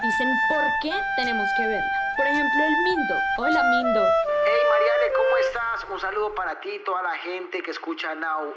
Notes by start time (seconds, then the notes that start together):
0.00 A5
0.89 G5
2.15 A5
2.95 G5
3.41 F5
3.82 E5
4.24 D5
5.09 C5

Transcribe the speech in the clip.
dicen por qué tenemos que verla? Por ejemplo, el Mindo. Hola Mindo. Hey Mariale, ¿cómo estás? Un saludo para ti y toda la gente que escucha Now.